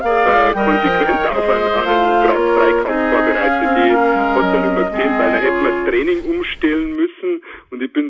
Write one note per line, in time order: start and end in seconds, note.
0.00 0.26 A#3
0.00 0.55 G#4
0.00 0.56 D5
0.00 0.51 F5
0.26 0.52 G#3
0.53 0.80 G3
0.53 1.31 A#4
0.53 1.06 D#5
0.53 1.30 G5
0.83 1.04 F3
1.04 1.30 D#3
1.04 1.32 C#5
1.31 1.82 G#3
1.31 1.82 G#4
1.31 2.34 C5
1.31 1.84 D#5
1.84 2.35 A3
1.84 2.86 F4
1.84 2.31 F5
2.31 2.86 A#3
2.31 2.85 A#4
2.31 2.83 C#5
2.85 3.38 C4
2.85 3.36 D#4
2.85 3.88 G#4
2.85 3.36 D#5
3.36 4.90 C#4
3.36 3.63 C#4
3.36 4.39 F5
3.63 3.89 C4
3.88 4.14 A#3
3.88 4.90 A#4
4.14 4.40 G#3
4.39 4.90 F#3
4.39 5.41 D#5
4.90 5.40 G#3
4.90 5.41 C4
4.90 5.95 G#4
5.40 5.91 C#3
5.40 5.92 F4
5.40 5.92 C#5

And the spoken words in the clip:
äh, konsequent auf einen, einen Kraft-3-Kampf vorbereite, die hat dann immer gefehlt, weil dann hätten wir das Training umstellen müssen und ich bin